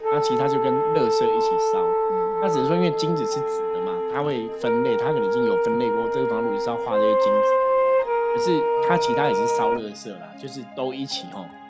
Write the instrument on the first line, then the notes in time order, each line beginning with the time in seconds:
saxophone
0.00 A4
4.59 A#4
6.90 C5
8.04 A#4